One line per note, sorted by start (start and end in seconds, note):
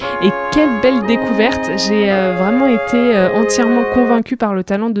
0.00 1.05 C#4
0.00 1.03 F4
0.00 2.08 G#4
0.00 1.02 C#5
1.02 2.10 C4
1.02 2.08 D#4
1.02 2.07 D#5
2.09 3.18 C#4
2.09 3.66 G#4
2.09 3.15 C#5
2.09 3.13 F5
3.13 4.19 G#3
3.13 4.19 C5
3.13 4.19 D#5
3.66 4.19 F#4